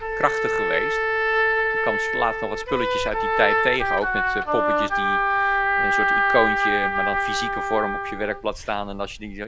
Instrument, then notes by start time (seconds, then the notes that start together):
oboe
0.00 A4
2.66 B4
3.13 A4
3.79 G4
4.01 F#4
4.45 D4
4.89 G4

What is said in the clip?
krachtig geweest. Je kwam later nog wat spulletjes uit die tijd tegen, ook met eh, poppetjes die een soort icoontje, maar dan fysieke vorm op je werkblad staan. En als je die,